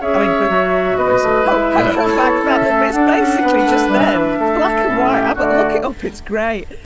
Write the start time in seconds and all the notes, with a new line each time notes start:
0.00 C#4 G#4 C#5 E5
0.47 F#3 F#4
0.95 B3 B4 D#5
1.22 A3
1.44 G#3 E4 E5
1.94 A3 A4 C#5
2.16 B3
2.43 C#4 E5
2.68 A3 C#4
2.91 D4 F#5
3.17 C#4
3.41 B3 B4
3.64 A3
3.87 G3 E5
4.13 E3
4.38 A3 A4
4.86 A2 C#4
5.11 G4
5.34 D3 A3 F#4 D5